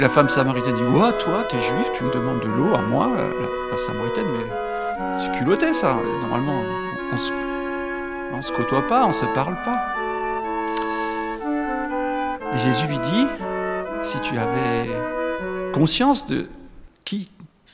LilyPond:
<<
  \new Staff \with { instrumentName = "flute" } { \time 4/4 \tempo 4 = 121 b'8 cis''8 dis''4 e''4 fis''4 | cis''2 dis''2~ | dis''4 f''4 fis''4 gis''4 | ais''2 gis''2~ |
gis''2 a''4 fis''4 | a''2. fis''4 | g''4 fis''4 e''4 dis''4 | e''8 gis''8 fis''4 dis''4 cis''4 | }
  \new Staff \with { instrumentName = "oboe" } { \time 4/4 fis'4 b'2.~ | b'4 ais'4 b'2~ | b'2 ais'4 cis''4~ | cis''1~ |
cis''4 d''4 cis''4 d''4~ | d''4 cis''2 a'4 | b'4 c''4 b'4 a'4 | b'4 cis''4 b'2 | }
  \new Staff \with { instrumentName = "clarinet" } { \time 4/4 dis'8 e'8 fis'4 gis'4 fis'4 | gis'4 fis'2.~ | fis'4 gis'4 cis'4 e'8. f'16~ | f'4 fis'4 f'2~ |
f'4 e'8 d'8 e'4 b4 | fis'4 e'2 d'4~ | d'4 dis'4 e'4 fis'4 | e'8 dis'8 cis'4 dis'8 e'8 fis'4 | }
  \new Staff \with { instrumentName = "bassoon" } { \time 4/4 b,4 b4 gis4 dis4 | e4 fis4 b,4 b4 | ais4 gis4 fis4 cis'8 b8 | ais8 gis8 fis4 cis'2~ |
cis'4 b4 a4 gis4 | a2. d'8 c'8 | b4 a4 gis4 fis4 | gis4 ais4 b4 fis4 | }
>>